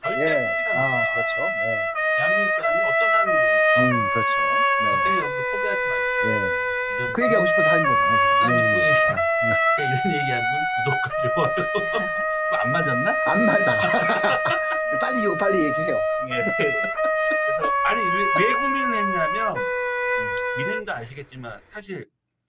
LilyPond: \new Staff \with { instrumentName = "trumpet" } { \time 4/4 \tempo 4 = 92 e''2. dis''4 | e''4 dis''4 cis''2 | b'2. dis''4 | cis''4 dis''4 e''4 fis''4~ |
fis''4 dis''2.~ | dis''1~ | dis''4 e''4 dis''4 cis''4~ | cis''2 b'2 | }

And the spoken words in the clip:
절대 예. 아. 그렇죠. 네. 대한민국 사람이 어떤 사람들입니까? 음, 그렇죠. 네. 학생 여러분들 포기하지 마십시오. 예. 이런 그 얘기하고 싶어서 하는 거잖아요, 지금. 그다음에 이현진 또 얘기가. 이런 얘기하면 구독과 좋아요 좀안 맞았나? 안 맞아. 빨리 이거 빨리 얘기해요. 네. 네. 그래서 아니 왜, 왜 고민을 했냐면 음. 민행도 아시겠지만 사실